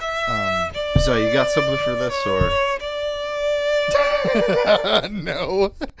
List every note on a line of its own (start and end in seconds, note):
0.00 0.70 E5
0.74 2.09 D5
2.09 2.79 C#5
2.80 4.89 D5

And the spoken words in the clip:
Um, So you got something for this, or no,